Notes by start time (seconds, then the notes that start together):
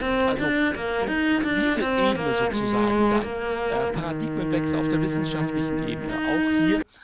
0.00 C4
0.39 D4
0.75 A#3
1.07 D#4
1.43 D4
1.81 C4
2.15 A#3
2.52 G#3
3.22 A#3
3.95 D#3
6.09 D#4